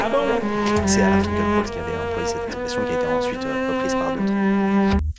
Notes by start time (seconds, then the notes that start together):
0.00 A#3
0.41 G#3
0.83 G3
1.24 G#3
1.64 A#3
2.52 B3
3.34 C4
4.17 G3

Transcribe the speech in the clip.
Ah bon C'est Alain Finkielkraut qui avait employé cette expression qui a été ensuite euh, reprise par d'autres.